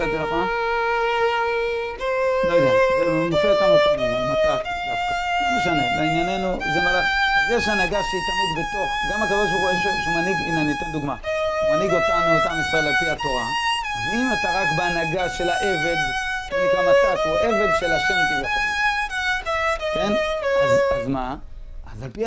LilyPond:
\new Staff \with { instrumentName = "violin" } { \time 4/4 \tempo 4 = 91 ais'2. c''4~ | c''4 d''4 dis''4 f''4~ | f''2 g''4. gis''8 | ais''4 gis''2.~ |
gis''4 dis''4 e''4 fis''4 | ais''4 gis''2 fis''4~ | fis''4 cis''4 dis''8 e''8 fis''4 | gis''4 fis''8 e''8 dis''4 cis''4 | }